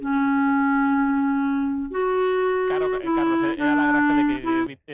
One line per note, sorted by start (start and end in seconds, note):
0.00 1.91 C#4
1.91 3.01 F#4
3.02 3.56 E4
3.56 4.38 D4
4.43 4.67 E4